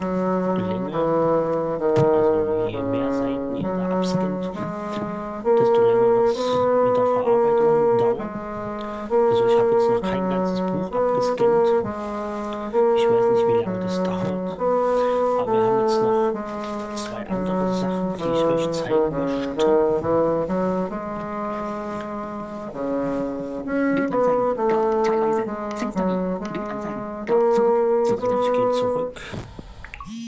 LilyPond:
\new Staff \with { instrumentName = "bassoon" } { \time 4/4 \tempo 4 = 66 fis4 e4 dis4 cis4 | fis4 gis4 ais4 b4 | ais4 gis4 ais4 fis4 | b8 ais8 gis4 ais4 fis4 |
b4 a4 gis4 fis4 | e8. dis16 cis8 dis8 e8 fis8 gis4~ | gis4 cis4 cis'8 b8 a4 | gis8 fis8 gis4 ais4 b4 | }